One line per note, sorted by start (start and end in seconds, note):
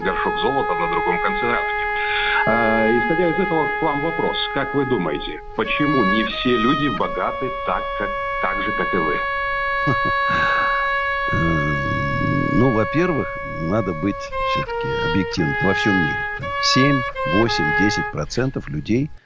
0.00 5.58 G#4
5.64 6.30 C#5
6.30 7.00 D#5
7.01 14.31 C#5
14.31 14.65 C5
14.66 15.36 A#4
15.37 16.41 G#4
16.41 17.11 C#5
17.14 17.46 C5
17.46 18.16 G#4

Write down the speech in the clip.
горшок золота на другом конце радуги. Э, исходя из этого, к вам вопрос. Как вы думаете, почему не все люди богаты так, как, так же, как и вы? Ну, во-первых, надо быть все-таки объективным. во всем мире. Там 7, 8, 10 процентов людей